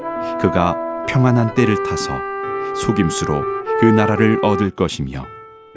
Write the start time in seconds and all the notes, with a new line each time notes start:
0.00 E4
1.56 G4
3.65 A4
4.14 G4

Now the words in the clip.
그가 평안한 때를 타서 속임수로 그 나라를 얻을 것이며